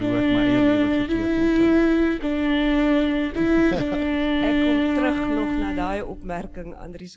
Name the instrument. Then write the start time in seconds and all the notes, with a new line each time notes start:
viola
0.00 D4
1.08 E4
2.21 D4
3.35 E4
3.78 D4